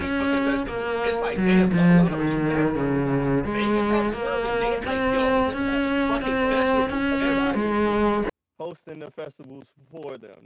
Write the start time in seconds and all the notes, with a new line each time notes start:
0.00 C#4
0.66 A#3
1.36 F#3
1.73 F3
2.08 D#3
2.75 C#3
3.44 G#3
4.12 A#3
4.85 C4
5.53 C#4
6.21 C4
6.89 C#4
7.54 G#3